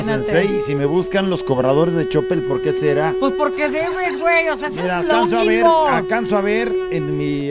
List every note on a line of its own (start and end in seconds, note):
0.00 0.82 G#4
0.83 4.94 F#4
4.95 5.76 F4
5.76 7.40 F#4